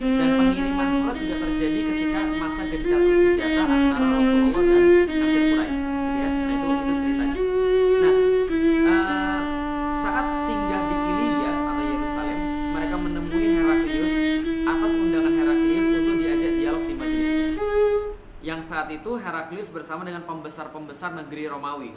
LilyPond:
\new Staff \with { instrumentName = "viola" } { \time 4/4 \tempo 4 = 106 c'4 cis'4 dis'2~ | dis'4 f'4 dis'8 cis'8 c'4 | f'4 dis'4 cis'2~ | cis'4 fis'2 e'4 |
d'1~ | d'2.~ d'8 e'8~ | e'8 dis'4 e'2~ e'8~ | e'2 dis'4 gis'4 | }